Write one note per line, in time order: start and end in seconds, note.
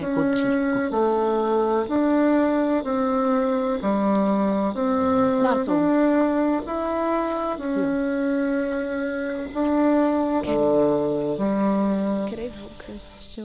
0.00 0.91 C#4
0.91 1.86 A3
1.88 2.83 D4
2.84 3.79 C4
3.81 4.74 G3
4.74 5.66 C4
5.66 6.61 D4
6.66 7.58 E4
7.58 9.48 C#4
9.53 10.44 D4
10.44 11.37 D3
11.37 12.32 G3